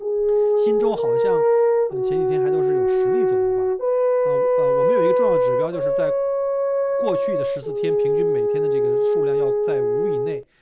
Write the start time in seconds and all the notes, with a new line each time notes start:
0.00 G#4
0.94 A#4
1.90 F#4
3.79 B4
5.71 C#5
7.62 G#4